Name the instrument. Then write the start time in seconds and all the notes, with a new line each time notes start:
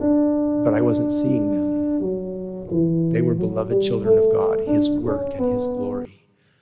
tuba
0.00 D4
2.00 F#3
2.71 E3
3.37 F#3
3.70 G3
4.04 A3
4.66 D4
5.07 C#4
5.38 B3